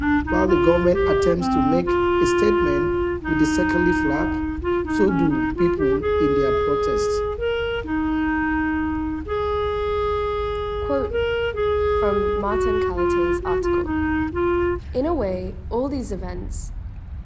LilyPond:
\new Staff \with { instrumentName = "clarinet" } { \time 4/4 \tempo 4 = 130 d'8 dis'8 f'4 g'4 c'4 | f'2. dis'4~ | dis'2 f'8 dis'8 cis'8 dis'8 | f'8 g'8 gis'2. |
ais'4 dis'2. | gis'1 | ais'4 gis'2 fis'4 | f'4 fis'8 f'8 dis'4 f'4 | }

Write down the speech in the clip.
while the government attempts to make a statement with the secondary flag, so do people in their protests. Quote from Martin Kalote's article In a way, all these events